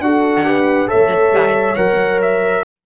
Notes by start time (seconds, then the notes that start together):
0.00 D4 F#4 A4 F#5
0.44 G4 B4
0.87 A4 C#5 E5
0.93 A3
1.32 G3
1.76 F#3 A#4 F#5
2.21 E5